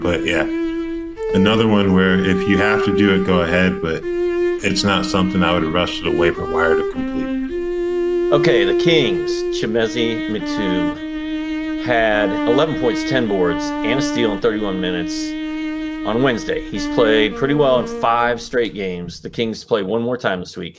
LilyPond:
\new Staff \with { instrumentName = "viola" } { \time 4/4 \tempo 4 = 104 e'2 a'4 g'4~ | g'2. f'4 | dis'2~ dis'8 f'8 g'4 | c'4 f'2.~ |
f'4 dis'4 d'4 dis'4~ | dis'4 d'4 dis'4 d'4~ | d'4 dis'2.~ | dis'4 d'4 ais2 | }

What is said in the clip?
But yeah, another one where if you have to do it, go ahead. But it's not something I would rush to the waiver wire to complete. Okay, the Kings, Chimezie Metu had 11 points, 10 boards, and a steal in 31 minutes on Wednesday. He's played pretty well in five straight games. The Kings play one more time this week.